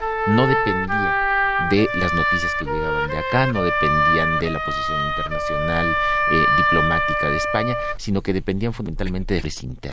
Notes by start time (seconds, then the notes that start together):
0.00 A4
0.87 G4
1.75 D5
2.66 A#4
3.08 C5
3.54 D5
4.43 D#5
5.30 D5